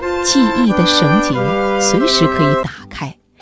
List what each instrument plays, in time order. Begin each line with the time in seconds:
0.00 clarinet F4, bassoon F4, flute C5, violin A5
0.35 clarinet E4
0.66 bassoon B3, clarinet D4, flute D5, violin G5
1.32 bassoon G3, clarinet G4, flute B4, violin F5
1.99 bassoon C4, flute C5, violin E5